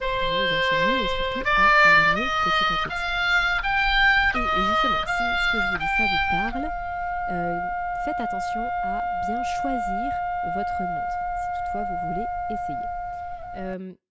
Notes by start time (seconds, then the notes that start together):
0.00 C5
1.45 D5
2.15 D#5
2.89 F5
3.63 G5
4.34 D#5
5.06 F5
5.79 G5
6.52 F5